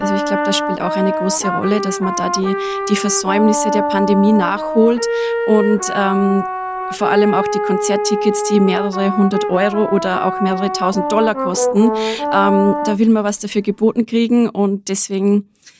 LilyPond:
\new Staff \with { instrumentName = "trombone" } { \time 4/4 \tempo 4 = 148 d'2 dis'4. f'8 | g'4 f'4 g'2 | d'2.~ d'16 dis'8.~ | dis'16 ais'2 fis'4.~ fis'16~ |
fis'4~ fis'16 gis'2~ gis'8.~ | gis'2 fis'4 gis'8 fis'8 | e'4 fis'2 d'4 | c'8 b8 a4 d'2 | }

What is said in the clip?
Also ich glaube, das spielt auch eine große Rolle, dass man da die, die Versäumnisse der Pandemie nachholt und ähm, vor allem auch die Konzerttickets, die mehrere hundert Euro oder auch mehrere tausend Dollar kosten. Ähm, da will man was dafür geboten kriegen und deswegen,